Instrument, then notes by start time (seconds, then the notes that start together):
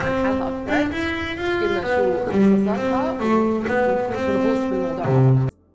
double bass
0.00 C4
0.68 D4
0.91 E4
1.37 F4
1.82 B3
2.31 G3
2.76 C4
3.19 A3
3.67 B3
4.14 C4
5.05 C3